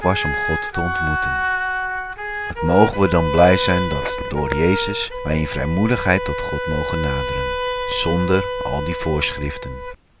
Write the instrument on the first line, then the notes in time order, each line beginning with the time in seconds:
oboe
0.00 G#4
0.72 F#4
2.16 G#4
2.55 A#4
2.91 B4
4.34 A#4
5.10 B4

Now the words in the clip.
was om God te ontmoeten. Wat mogen we dan blij zijn dat door Jezus wij in vrijmoedigheid tot God mogen naderen, zonder al die voorschriften.